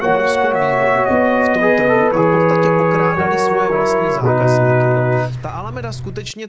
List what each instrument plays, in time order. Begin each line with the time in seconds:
0.00 tuba A#3, trombone F#4, horn C#5, trumpet F#5
0.54 trumpet E5
1.05 tuba B3, trumpet D#5
1.57 trombone G#4, horn B4
1.87 trombone A4
2.11 tuba E3, trombone G#4, trumpet C#5
3.16 tuba F#3, trombone F#4, horn A#4
3.71 trombone E4
4.20 tuba B2, trombone D#4, horn F#4, trumpet B4